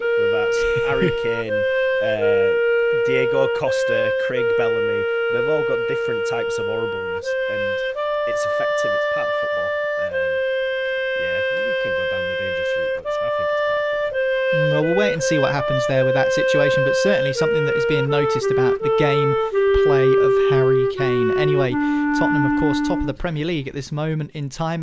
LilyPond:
\new Staff \with { instrumentName = "clarinet" } { \time 4/4 \tempo 4 = 83 ais'2 c''4 ais'4~ | ais'4 c''4 ais'2~ | ais'2 c''4 d''4~ | d''2 c''2~ |
c''2 d''4. c''8~ | c''8 b'8 c''8 d''8 c''2 | ais'4 a'8 g'8 a'4 g'4~ | g'4 fis'4 d'2 | }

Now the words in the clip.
Whether that's Harry Kane, uh, Diego Costa, Craig Bellamy, they've all got different types of horribleness, and it's effective. It's part of football. Um, yeah, you can go down the dangerous route, but it's, I think it's part of football. Mm, Well, we'll wait and see what happens there with that situation, but certainly something that is being noticed about the game play of Harry Kane. Anyway, Tottenham, of course, top of the Premier League at this moment in time.